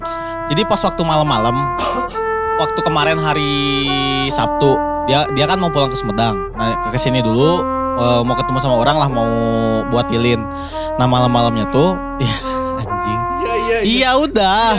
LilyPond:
\new Staff \with { instrumentName = "trombone" } { \time 4/4 \tempo 4 = 140 e'2. f'4~ | f'4 a'2 g'4~ | g'4 fis'4 d'2~ | d'16 g'2. f'8.~ |
f'16 dis'4 c'2 f'8.~ | f'16 dis'4 cis'2~ cis'8.~ | cis'4 dis'4 cis'2~ | cis'4 c'4 f'2 | }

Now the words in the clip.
Jadi pas waktu malam-malam waktu kemarin hari Sabtu, dia dia kan mau pulang ke Sumedang. Nah, ke ke sini dulu eh, mau ketemu sama orang lah mau buat tilin. Nah, malam-malamnya tuh ya anjing. Iya iya Iya udah.